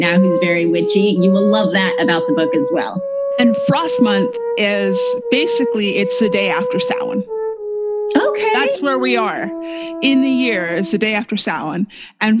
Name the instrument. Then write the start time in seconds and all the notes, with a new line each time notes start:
horn
0.00 C5
0.59 G#4
1.14 C#5
1.72 B4
2.92 C#5
3.79 B4
4.32 A#4
4.68 B4
5.21 A#4
5.83 B4
7.27 A4
7.56 G#4
8.74 F#4
9.31 E4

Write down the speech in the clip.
now who's very witchy. You will love that about the book as well. And Frost Month is basically it's the day after Samhain. Okay. That's where we are in the year is the day after Samhain. And